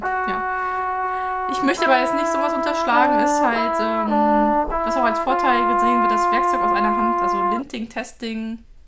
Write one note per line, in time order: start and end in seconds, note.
0.02 1.77 F#4
1.77 2.91 E4
2.91 3.50 D4
3.55 4.08 E4
4.08 4.67 D4
4.70 5.28 E4
5.28 7.62 F4